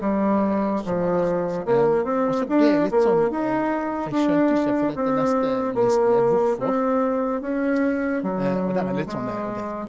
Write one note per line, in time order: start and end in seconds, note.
0.00 0.82 G3
0.85 1.65 F3
1.65 2.04 A#3
2.04 2.45 C4
2.48 2.90 D4
2.90 3.30 A#3
3.30 4.11 D#4
4.11 4.93 D4
4.95 5.74 C4
5.74 6.56 A#3
6.59 7.41 C4
7.41 8.23 C#4
8.23 9.05 F#3
9.06 9.87 G#3